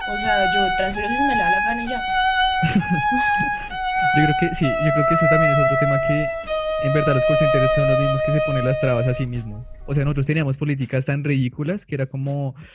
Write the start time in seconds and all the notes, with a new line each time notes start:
0.00 F#5
0.94 G#5
1.86 F#5
2.79 G#5
3.70 F#5
4.62 E5
6.46 D#5